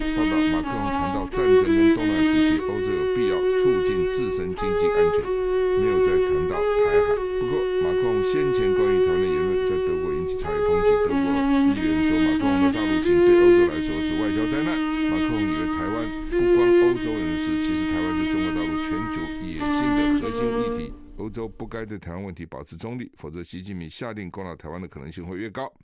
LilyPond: \new Staff \with { instrumentName = "viola" } { \time 4/4 \tempo 4 = 92 dis'4 cis'4 fis'8 e'8 dis'4 | fis'2. gis'4 | fis'2 gis'4 fis'4~ | fis'1 |
gis'4 cis'4 dis'4 cis'8 dis'8 | f'4 dis'2.~ | dis'4 f'4 dis'2~ | dis'2 d'4 ais4 | }